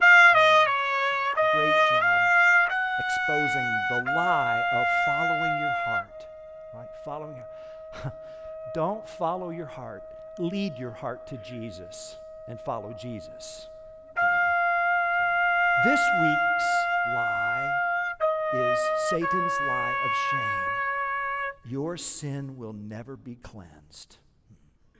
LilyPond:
\new Staff \with { instrumentName = "trumpet" } { \time 4/4 \tempo 4 = 89 f''8 dis''8 cis''4 dis''4 f''4 | fis''2 f''2~ | f''4 dis''2.~ | dis''1~ |
dis''1~ | dis''4 f''2.~ | f''2. dis''4~ | dis''8 cis''2.~ cis''8 | }